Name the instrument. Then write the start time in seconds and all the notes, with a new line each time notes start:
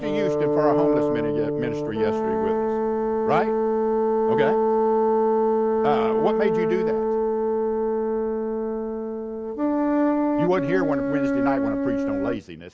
bassoon
0.00 D3
1.94 A3
9.55 D4
10.49 C#4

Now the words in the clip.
to Houston for our homeless ministry yesterday with us, right? Okay. Uh, what made you do that? You wasn't here when, Wednesday night when I preached on laziness,